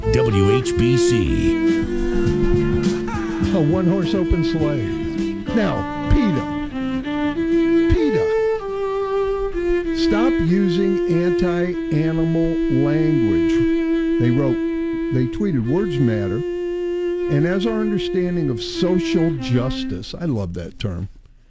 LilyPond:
\new Staff \with { instrumentName = "viola" } { \time 4/4 \tempo 4 = 96 a'8 g'8 f'4 e'4 f'4~ | f'4 e'2.~ | e'8. d'2 c'8 d'8 e'16~ | e'8. a'4 g'4. f'8 e'16~ |
e'8. f'2 e'4~ e'16~ | e'1~ | e'4 f'2.~ | f'2 e'4 c'4 | }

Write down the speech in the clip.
WHBC. A one horse open sleigh. Now, PETA. PETA. Stop using anti animal language. They wrote, they tweeted, words matter. And as our understanding of social justice, I love that term,